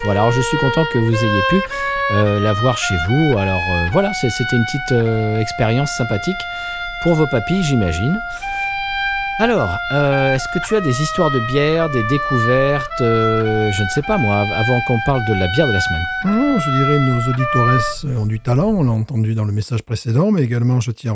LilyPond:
\new Staff \with { instrumentName = "oboe" } { \time 4/4 \tempo 4 = 107 ais'2 c''4 cis''4 | dis''4 f''8 fis''8 gis''4 fis''4~ | fis''4 f''2.~ | f''2. g''4~ |
g''4 f''4 g''8 f''8 dis''4~ | dis''4 d''2 e''4 | fis''4 g''2 fis''4~ | fis''4 e''2 d''4 | }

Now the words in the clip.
Voilà, alors je suis content que vous ayez pu euh, la voir chez vous. Alors euh, voilà, c'était une petite euh, expérience sympathique pour vos papilles, j'imagine. Alors, est-ce que tu as des histoires de bière, des découvertes, je ne sais pas moi, av- avant qu'on parle de la bière de la semaine? Je dirais nos auditores ont du talent, on l'a entendu dans le message précédent, mais également je tiens à